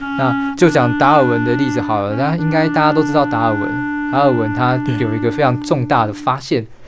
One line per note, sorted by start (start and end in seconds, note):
0.00 0.56 C#4
0.57 2.04 D4
2.06 2.35 C#4
2.35 6.32 D4